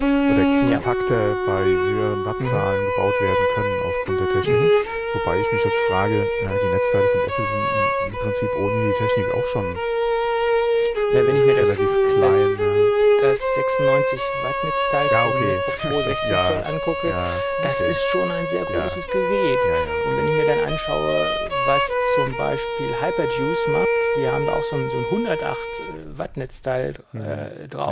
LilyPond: \new Staff \with { instrumentName = "violin" } { \time 4/4 \tempo 4 = 74 cis'4 fis'2 b'4~ | b'4 fis'8 gis'8 ais'2 | b'4 cis''4 b'2 | ais'4. gis'4 g'4 gis'8~ |
gis'8 c''4 cis''2 dis''8~ | dis''8 cis''2. b'8~ | b'8 ais'4 dis''4 cis''8 b'8 ais'8~ | ais'1 | }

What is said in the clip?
oder kompakter ja. bei höheren Wattzahlen mhm. gebaut werden können aufgrund der Technik. Mhm. Wobei ich mich jetzt frage, äh, die Netzteile von Apple sind im, im Prinzip ohne die Technik auch schon ja, wenn ich mir relativ das, klein, das, ja. das 96 Watt Netzteil ja, okay. vom MacBook Pro 16 das, Zoll angucke, ja, okay. das ist schon ein sehr großes Gerät. Okay. Und wenn ich mir dann anschaue, was zum Beispiel Hyperjuice macht, die haben da auch so ein, so ein 108 äh, Watt Netzteil äh, draußen.